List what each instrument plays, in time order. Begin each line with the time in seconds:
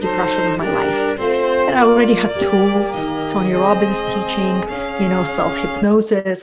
0.00 tuba F#3, cello D#4, saxophone A4, violin C5
0.58 tuba G3, cello D4, saxophone G4, violin A#4
1.15 tuba A3, cello C4, saxophone F4, violin C5
1.75 tuba A#3, cello A#3, violin D5
2.34 tuba G3, saxophone G4
2.92 tuba D#3, violin D#5
3.50 tuba G#3, cello C4, saxophone G#4
4.68 cello C#4, tuba C#4, violin F5